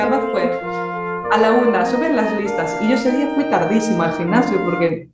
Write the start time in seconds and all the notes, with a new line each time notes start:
0.00 A3 C4 C5 F5
0.60 F3 F4 A#4
0.92 A4
1.22 A#3 A#4 D5
1.82 C4 D#4 D#5
2.13 A4
2.42 A#3 D4 A#4 F5
3.04 D#4 G5
4.26 D4 F4 F5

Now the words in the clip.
además fue a la una, suben las listas. Y yo ese día fui tardísimo al gimnasio porque